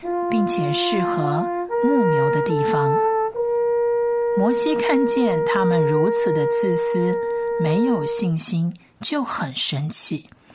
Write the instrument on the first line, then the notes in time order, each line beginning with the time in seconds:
horn
0.02 F4
1.69 A#4
2.48 A4
3.34 A#4